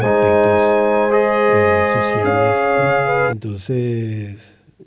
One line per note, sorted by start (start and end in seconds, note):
0.00 2.23 G#3
0.00 1.10 D#4
0.00 2.22 C5
0.00 1.12 G#5
1.10 3.32 G#4
1.10 2.23 D#5
2.23 2.77 C#4
2.23 3.05 C#5
2.23 3.33 F5
2.77 3.33 C#3
3.05 3.33 B4